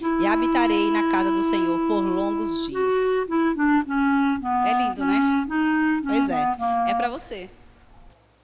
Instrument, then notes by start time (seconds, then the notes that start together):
clarinet
0.00 E4
2.71 F#4
3.27 E4
3.55 D4
3.86 C#4
4.40 B3
4.96 C#4
5.46 D#4
6.02 C#4
6.28 B3
6.57 A#3